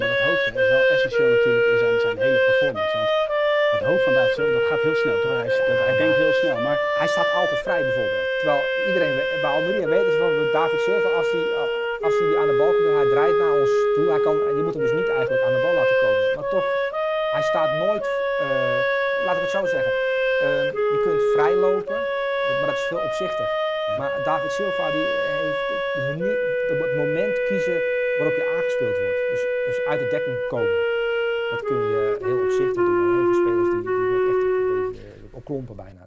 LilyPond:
\new Staff \with { instrumentName = "clarinet" } { \time 4/4 \tempo 4 = 55 cis''8 c''8 ais'4 c''8 dis''8 d''8 c''8 | ais'4 c''4 d''4 c''4~ | c''4 ais'2 gis'4~ | gis'4. ais'8 c''4 cis''8 dis''8~ |
dis''8 cis''4. c''4 gis'4 | cis''4 dis''4 cis''2 | b'1 | ais'4 gis'8 fis'8 f'4 fis'4 | }